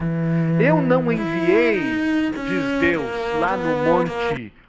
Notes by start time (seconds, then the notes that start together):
0.00 E3
1.17 E4
1.73 D#4
2.35 C#4
2.94 A#3
3.48 B3
4.06 A#3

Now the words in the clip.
Eu não enviei, diz Deus, lá no monte